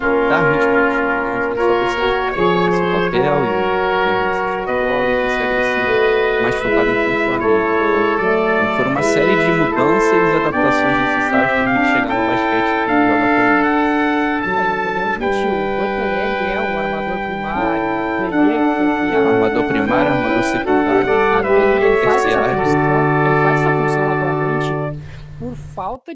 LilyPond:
<<
  \new Staff \with { instrumentName = "trumpet" } { \time 4/4 \tempo 4 = 77 ais'2 cis''2~ | cis''2 dis''2~ | dis''8 e''4 cis''4 d''4 e''8~ | e''8 c''4 d''4 e''8 f''8 g''8~ |
g''8 f''4 fis''4 a''4 g''8~ | g''2.~ g''8 fis''8~ | fis''4. g''4 fis''4 e''8~ | e''8 d''2.~ d''8 | }
  \new Staff \with { instrumentName = "oboe" } { \time 4/4 f'2 ais'4 cis''8 c''8 | ais'2 b'2~ | b'4. a'2 b'8~ | b'8 a'4 g'2 a'8~ |
a'2.~ a'8 b'8~ | b'2~ b'8 a'4.~ | a'4. b'4 a'8 d''8 b'8 | cis''4 a'2. | }
  \new Staff \with { instrumentName = "saxophone" } { \time 4/4 cis'2 f'8 fis'8 gis'4 | fis'1~ | fis'8 e'2 a4 e'8~ | e'4. d'4 c'8 d'8 e'8~ |
e'8 d'2.~ d'8~ | d'2~ d'8 e'4 d'8~ | d'8 cis'8 d'16 cis'16 d'8 e'8 fis'16 g'16 a'8 g'8~ | g'16 fis'2.~ fis'8. | }
  \new Staff \with { instrumentName = "tuba" } { \time 4/4 ais2. f4 | fis2 b4. a8~ | a8 gis4 a8 gis8 fis4 gis8~ | gis8 a4 b4 c'4 cis'8~ |
cis'8 d'2 fis4 g8~ | g2~ g8 cis'4 d'8~ | d'8 a4 b8 cis'8 d'8 g4 | a4 d2. | }
>>